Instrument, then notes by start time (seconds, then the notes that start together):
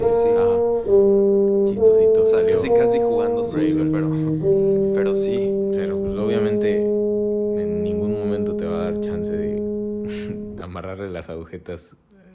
tuba
0.00 A#3
0.86 G3
1.76 A3
2.67 A#3
3.52 D#3
4.41 G3
6.16 G#3